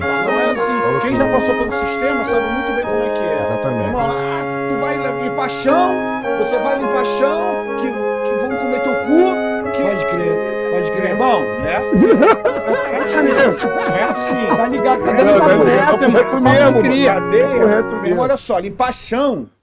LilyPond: <<
  \new Staff \with { instrumentName = "trumpet" } { \time 4/4 \tempo 4 = 106 f''8 dis''8 cis''4 dis''4 f''4 | g''4 gis''2 f''4~ | f''2 gis''4 g''4 | gis''2. f''4 |
fis''4 e''4 dis''2~ | dis''2 e''2 | fis''4 dis''4 e''8 dis''8 cis''4~ | cis''4 b'4 cis''4 ais'4 | }
  \new Staff \with { instrumentName = "horn" } { \time 4/4 gis'4 ais'4 gis'2 | ais'4 c''2 gis'4~ | gis'2. cis''4~ | cis''4 c''8 ais'8 c''4 cis''4 |
dis''4 cis''4 c''2~ | c''2 cis''4 b'4 | cis''4 b'2. | ais'4 fis'4 gis'4 fis'4 | }
  \new Staff \with { instrumentName = "trombone" } { \time 4/4 cis'8 dis'8 f'4 dis'4 cis'4~ | cis'4 dis'2 cis'4~ | cis'2 dis'4 cis'8 dis'8 | f'4 dis'8 cis'8 gis'2~ |
gis'1~ | gis'1 | fis'2 e'8 fis'8 gis'4 | fis'8 e'8 dis'4 cis'2 | }
  \new Staff \with { instrumentName = "tuba" } { \time 4/4 cis'8 c'8 ais4 c'4 cis'4 | ais4 gis2 cis4~ | cis2 c'4 ais4 | gis2. cis'4 |
c'4 cis'4 gis2~ | gis2 cis'4 gis4 | ais4 b8 ais8 gis8 fis8 e4 | fis4 b,4 f4 fis4 | }
>>